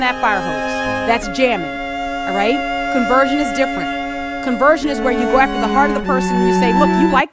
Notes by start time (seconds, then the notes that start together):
0.00 C4 G#4 D#5 G#5
1.22 C#4 C#5 F5
4.80 A3 C#4 F#5
5.43 G#3
6.03 F#3 F#4 A5
6.61 E4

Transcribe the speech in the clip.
that fire hose. That's jamming all right? Conversion is different Conversion is where you go after the heart of the person and you say, look, you like